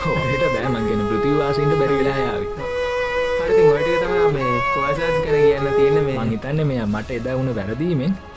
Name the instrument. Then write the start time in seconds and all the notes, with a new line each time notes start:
viola
0.00 C5
0.62 G#4
2.59 B4
3.48 A4
3.76 B4
4.05 G#4
4.40 C#5
4.96 B4
5.26 A4
5.56 G#4